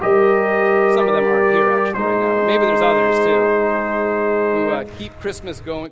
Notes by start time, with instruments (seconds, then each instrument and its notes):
0.00 tuba G3, trombone G4, horn A#4, trumpet D#5
0.99 trumpet D5
1.93 tuba G#3, trombone D#4, horn G#4, trumpet C5